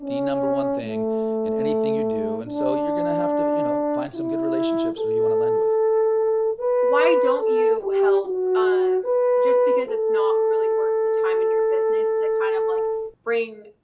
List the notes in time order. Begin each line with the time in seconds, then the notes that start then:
0.00 C#4
0.82 A3
2.45 D4
4.13 E4
4.96 A4
6.58 B4
7.39 A4
7.82 G4
8.24 F#4
9.03 B4
9.87 A4